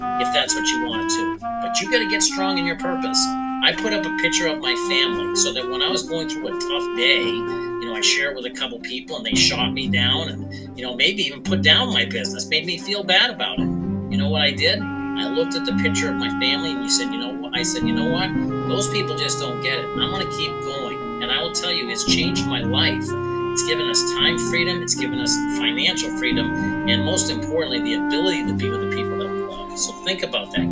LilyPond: \new Staff \with { instrumentName = "clarinet" } { \time 4/4 \tempo 4 = 65 b8 dis'8 e'8 ais8 dis'8 cis'8 c'4 | dis'4 f'4 fis'8 dis'8 f'4~ | f'4 c'2.~ | c'1 |
cis'2. dis'4 | gis'1 | cis'8 dis'8 f'2 d'4 | dis'2 d'4 g'4 | }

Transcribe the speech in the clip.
if that's what you wanted to. But you got to get strong in your purpose. I put up a picture of my family so that when I was going through a tough day, you know, I share it with a couple people and they shot me down and, you know, maybe even put down my business, made me feel bad about it. You know what I did? I looked at the picture of my family and you said, you know what? I said, you know what? Those people just don't get it. I'm going to keep going. And I will tell you, it's changed my life. It's given us time freedom, it's given us financial freedom, and most importantly, the ability to be with the people that we love. So think about that.